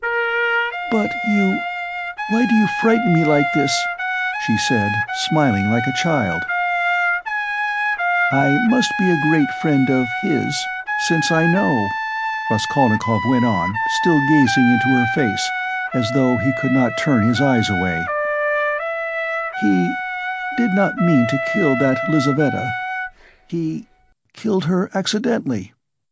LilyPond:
\new Staff \with { instrumentName = "trumpet" } { \time 4/4 \tempo 4 = 83 ais'4 f''2 gis''4 | f''4. fis''8 gis''4 fis''4~ | fis''4 f''4 gis''4 f''8 fis''8 | gis''4 fis''2 gis''4 |
a''2 b''4 a''4 | g''4 fis''4 e''2 | fis''4 d''4 e''4 fis''4~ | fis''4 e''2 fis''4 | }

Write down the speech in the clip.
"But you... why do you frighten me like this?" She said, smiling like a child. "I must be a great friend of his, since I know," Raskolnikov went on, still gazing into her face, as though he could not turn his eyes away. "He did not mean to kill that Lizaveta. He killed her accidentally.